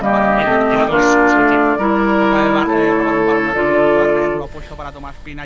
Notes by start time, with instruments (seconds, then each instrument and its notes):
0.00 bassoon G3, clarinet A#3, oboe G4, flute D#5
0.44 bassoon A3, clarinet C4
0.86 bassoon A#3, clarinet D4, oboe F4, flute D5
1.32 bassoon A3
1.77 bassoon G3, clarinet E4, oboe A#4
2.65 bassoon A3, oboe A4, flute C#5
3.53 bassoon D3, clarinet F4, flute D5